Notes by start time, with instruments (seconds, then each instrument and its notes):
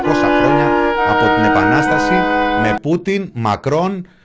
0.00 bassoon D4, clarinet F4, oboe B4, flute G#5
0.49 oboe A#4
0.95 clarinet D#4, bassoon D#4, flute F#5
1.86 bassoon G#3, oboe B4